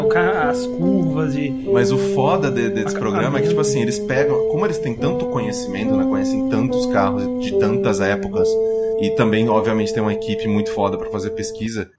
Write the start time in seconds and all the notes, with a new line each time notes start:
0.00 A3
0.41 B3
0.80 C4
1.66 G3
3.32 G#3
4.13 A3
5.00 B3
5.84 C4
6.68 B3
7.50 G3
8.32 A3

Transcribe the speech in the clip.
O carro, as curvas e. Mas o foda de- desse programa é que, tipo assim, eles pegam. Como eles têm tanto conhecimento, né? Conhecem tantos carros de tantas épocas. E também, obviamente, tem uma equipe muito foda pra fazer pesquisa.